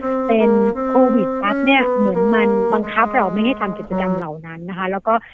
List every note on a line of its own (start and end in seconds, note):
0.00 0.35 C4
0.39 0.73 A#3
0.73 1.44 C4
1.44 1.76 C#4
1.76 2.12 B3
2.13 2.80 A#3
2.80 3.86 G#3
3.90 4.22 F#3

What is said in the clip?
เป็นโควิดปั๊บเนี่ยเหมือนมันบังคับเราไม่ให้ทำกิจกรรมเหล่านั้นนะคะ แล้วก็